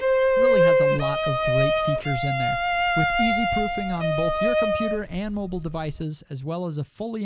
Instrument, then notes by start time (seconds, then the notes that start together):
violin
0.00 C5
0.99 D#5
2.04 F5
3.99 D#5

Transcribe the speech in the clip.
really has a lot of great features in there. With easy proofing on both your computer and mobile devices, as well as a fully